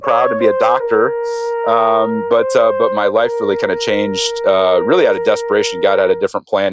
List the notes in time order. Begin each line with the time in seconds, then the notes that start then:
0.01 C#5
0.40 C5
0.79 A#4
2.35 C5
3.15 A#4